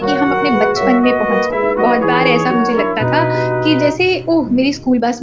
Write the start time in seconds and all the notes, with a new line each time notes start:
0.00 A#3 F#4 C#5 F#5
0.25 F#3 A#4
0.51 G#3 B4
0.74 A#3 C#5 E5
1.02 B3 B4 D#5
1.27 A#3
1.51 G#3 E4 E5
1.76 F#3 F#4 D#5
2.00 E3 G#4 C#5
2.49 F#3 F#4 A#4
2.76 E4
2.97 B2 D#4 F#4 B4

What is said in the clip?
कि हम अपने बचपन में पहुँच गए। बहुत बार ऐसा मुझे लगता था कि जैसे, ओह, मेरी स्कूल बस